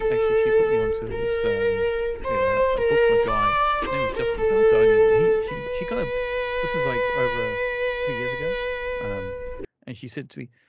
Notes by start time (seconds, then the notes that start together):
0.00 A4
1.11 A#4
2.23 C5
2.77 A#4
3.27 D5
3.86 C5
4.15 A#4
4.38 A4
5.47 B4